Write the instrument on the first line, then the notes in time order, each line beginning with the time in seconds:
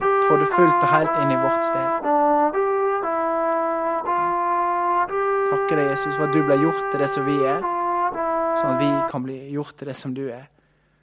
trombone
0.00 G4
0.51 F4
1.03 E4
2.02 D4
2.53 G4
3.02 E4
4.06 F4
5.08 G4
7.61 F4
8.14 E4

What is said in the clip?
Trådde fullt og helt inn i vårt sted. Takker deg, Jesus, for at du ble gjort til det som vi er, sånn at vi kan bli gjort til det som du er,